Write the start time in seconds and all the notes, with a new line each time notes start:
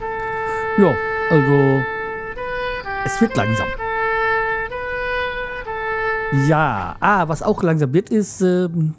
0.00 A4
2.36 B4
2.83 G4
3.29 C5
3.78 A4
4.70 B4
5.65 A4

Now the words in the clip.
Ja, also es wird langsam. Ja, ah, was auch langsam wird, ist äh,